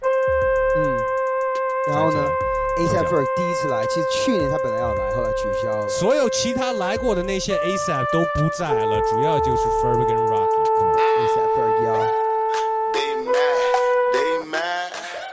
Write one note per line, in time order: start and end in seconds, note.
0.02 7.49 C5
7.49 8.64 D5
8.67 13.26 A4
13.26 14.41 B4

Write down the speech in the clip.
嗯，然后呢站起来，A 抽 s 奖 Ferg 第一次来，其实去年他本来要来，后来取消了。所有其他来过的那些 ASAP 都不在了，主要就是 Ferg 跟 Rocky。Come on。A s Ferg 要 They mad, they mad,